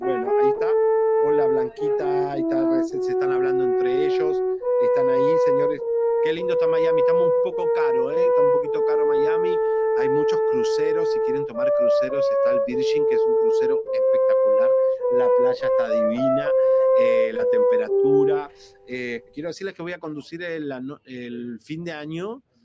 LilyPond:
\new Staff \with { instrumentName = "horn" } { \time 4/4 \tempo 4 = 104 fis'8 gis'8 a'2 gis'8 fis'8 | e'4 fis'2. | b'2 ais'4 b'4~ | b'4 ais'4 b'4 a'4~ |
a'1 | d''4 cis''4 a'2 | c''2 b'4 c''8 d''8 | e''8 c''4. b'4 g'4 | }